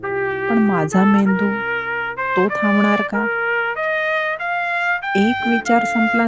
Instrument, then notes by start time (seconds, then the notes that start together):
trumpet
0.03 G4
0.91 A4
1.25 A#4
2.16 C5
2.49 D5
3.12 A#4
3.75 D#5
4.39 F5
5.01 G5
5.65 F5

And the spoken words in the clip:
पण माझा मेंदू तो थांबणार का? एक विचार संपला